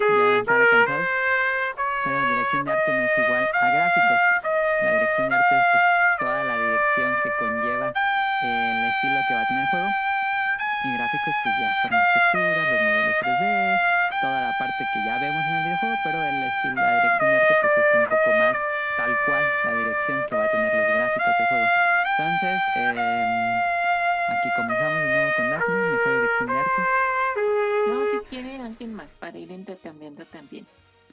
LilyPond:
\new Staff \with { instrumentName = "trumpet" } { \time 4/4 \tempo 4 = 68 gis'8 ais'8 c''4 cis''4 dis''4 | f''4 dis''4 f''4 d''4~ | d''4 g''2. | gis''4 g''8 f''8 dis''4 f''4 |
g''2. f''8 dis''8 | d''8 dis''8 d''2 dis''4 | f''4 g''4 f''2 | dis''4 ais'4 c''4 gis'4 | }